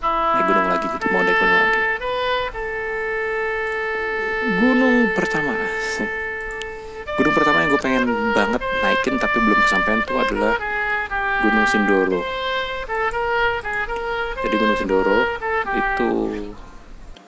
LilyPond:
\new Staff \with { instrumentName = "oboe" } { \time 4/4 \tempo 4 = 119 e'2 a'2 | b'4 a'2.~ | a'1~ | a'2 d''4. c''8 |
ais'4 c''4 d''2 | c''8 ais'8 gis'4 g'2 | c''4. a'8 ais'4 gis'8 ais'8~ | ais'8 c''4 ais'4 a'8 g'4 | }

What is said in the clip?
naik gunung lagi gitu mau naik gunung lagi. Gunung pertama gunung pertama yang gue pengen banget naikin tapi belum kesampaian tuh adalah gunung Sindoro. Jadi gunung Sindoro itu